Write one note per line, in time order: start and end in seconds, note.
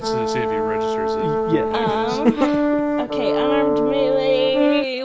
0.00 2.34 A3
2.34 3.06 D4
3.07 4.51 D3
4.53 4.84 D4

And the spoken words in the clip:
to see if he registers it. Yeah. um. Okay, unarmed melee